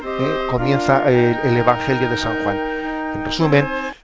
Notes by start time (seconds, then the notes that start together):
0.00 C4 G4 C5 D#5
0.56 D4 F4 A#4 F5
1.10 D#4 G5
2.17 D#3
2.83 D#4
3.37 C4 C5 G#5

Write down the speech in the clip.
¿eh? comienza el, Evangelio de San Juan. En resumen,